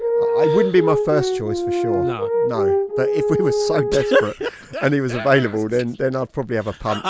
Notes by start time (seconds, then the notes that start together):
0.00 A#4
0.73 G#4
1.07 F#4
1.45 F4
2.18 A#4
2.54 G4
2.89 G#4